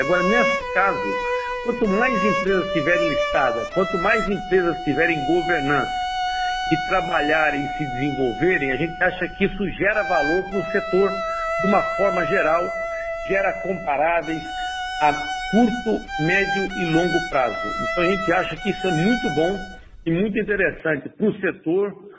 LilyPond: \new Staff \with { instrumentName = "violin" } { \time 4/4 \tempo 4 = 97 cis''4 b'2 cis''4 | d''2 e''4 fis''4~ | fis''1~ | fis''1 |
g''4 e''2.~ | e''2. fis''4~ | fis''2 g''4 fis''4 | e''2 fis''2 | }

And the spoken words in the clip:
Agora, nesse caso, quanto mais empresas estiverem listadas, quanto mais empresas tiverem governança, e trabalharem e se desenvolverem, a gente acha que isso gera valor para o setor de uma forma geral, gera comparáveis a curto, médio e longo prazo. Então a gente acha que isso é muito bom e muito interessante para o setor,